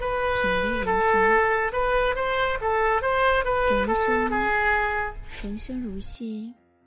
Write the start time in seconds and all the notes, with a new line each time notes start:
0.00 B4
0.86 A4
1.72 B4
2.15 C5
2.60 A4
3.01 C5
3.44 B4
3.87 A4
4.30 G#4